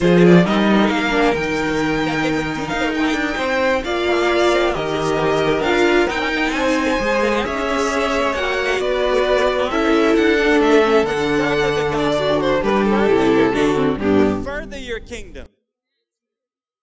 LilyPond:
<<
  \new Staff \with { instrumentName = "violin" } { \time 4/4 \tempo 4 = 133 c''8 d''8 dis''4 f''4 g''4~ | g''2 f''8 g''4.~ | g''8 f''2 dis''4.~ | dis''8 f''4 g''4 gis''4.~ |
gis''8 e''2 fis''4 d''8~ | d''4. e''4 fis''4 e''8~ | e''8 fis''2 d''4 c''8 | b'8 a'2~ a'8 g'4 | }
  \new Staff \with { instrumentName = "violin" } { \time 4/4 gis'4 ais'2.~ | ais'2.~ ais'8 c''8~ | c''8 d''2 ais'4.~ | ais'2~ ais'8 c''4.~ |
c''8 cis''2. b'8~ | b'4. a'2~ a'8~ | a'2. fis'4 | g'2 fis'4 d'4 | }
  \new Staff \with { instrumentName = "viola" } { \time 4/4 f'4 dis'4. d'8 dis'4~ | dis'1~ | dis'8 f'2 g'4.~ | g'8 f'4 dis'2 gis'8~ |
gis'2~ gis'8 fis'4.~ | fis'4. e'4. d'4 | cis'8 d'2.~ d'8~ | d'4 e'4 d'8 c'8 b4 | }
  \new Staff \with { instrumentName = "cello" } { \time 4/4 f4 g4 ais4 dis4~ | dis2 dis'4 d'8 c'8~ | c'8 ais2 dis4.~ | dis8 d'4 dis'4 c'4 gis8~ |
gis8 cis'2 ais4 b8~ | b4. cis'4 d'4 a8~ | a8 d2.~ d8 | g4 c4 d4 g,4 | }
>>